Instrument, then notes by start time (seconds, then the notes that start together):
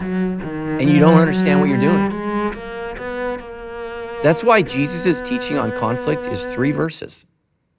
cello
0.00 F#3
0.43 D#3
0.84 F3
1.26 F#3
1.68 G3
2.10 G#3
2.53 A#3
2.97 B3
3.39 A#3
4.67 B3